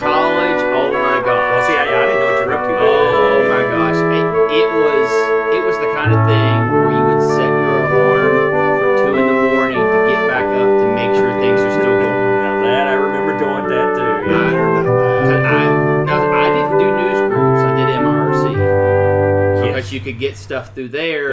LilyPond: <<
  \new Staff \with { instrumentName = "trumpet" } { \time 4/4 \tempo 4 = 97 b'4. cis''8 d''4 e''4 | d''2. cis''4~ | cis''4.~ cis''16 a'2 d''16~ | d''2~ d''8. e''4 d''16~ |
d''8. b'2.~ b'16~ | b'2 a'4 b'8 c''8 | d''2 c''4 b'4 | a'2 g'2 | }
  \new Staff \with { instrumentName = "horn" } { \time 4/4 fis'2 b'4 cis''4 | b'2 gis'4 a'4~ | a'4.~ a'16 e'4 fis'4~ fis'16~ | fis'8. g'2. a'16~ |
a'8. g'2.~ g'16~ | g'2 a'4 g'4~ | g'4 fis'4 a'4 g'4~ | g'4 fis'4 d'2 | }
  \new Staff \with { instrumentName = "trombone" } { \time 4/4 d'4. e'8 fis'4 g'4 | fis'4 e'2.~ | e'4.~ e'16 cis'4 a4~ a16~ | a8. b8 c'8 d'8 b8 c'4 a16~ |
a8. d'2.~ d'16~ | d'2. g8 a8 | b4 a4 d'2 | e'4 d'8 c'8 b2 | }
  \new Staff \with { instrumentName = "tuba" } { \time 4/4 b2. ais4 | b8 a8 gis4 e4 a4~ | a4.~ a16 a,4 d4~ d16~ | d8. g8 a8 b8 g8 c'4 fis16~ |
fis8. g2.~ g16~ | g2 fis4 e4 | b,8 c8 d4 fis4 g4 | c4 d4 g,2 | }
>>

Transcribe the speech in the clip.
college, oh my gosh! well, see, I, I didn't know what you were up to back in those oh days. my gosh, it, it was it was the kind of thing where you would set your alarm for two in the morning to get back up to make sure things are still going. Now that I remember doing that too. Been Yeah. I- there, done that. 'Cause I now I didn't do news groups. I did MRC because Yes. you could get stuff through there.